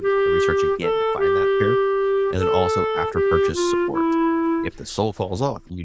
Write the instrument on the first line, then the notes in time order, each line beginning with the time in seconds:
clarinet
0.00 G4
0.79 A4
1.18 G4
2.36 A4
3.13 G4
3.53 F4
3.91 E4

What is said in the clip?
do all the research again to find that pair. And then also after purchase support. If the sole falls off, you